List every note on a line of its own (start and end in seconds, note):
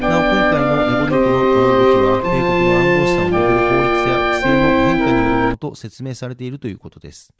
0.00 1.11 B3
0.00 1.09 D4
0.00 1.09 D5
0.00 0.55 G5
0.55 1.10 F5
1.09 2.22 C4
1.09 2.21 G4
1.09 3.31 C5
1.09 2.22 D#5
2.22 3.33 F3
2.22 4.44 F4
2.22 3.31 A5
3.31 4.43 A#3
3.31 4.40 D5
3.31 5.53 G5
4.40 5.54 C4
4.40 5.54 E4
4.40 4.96 C5
4.98 5.54 A#4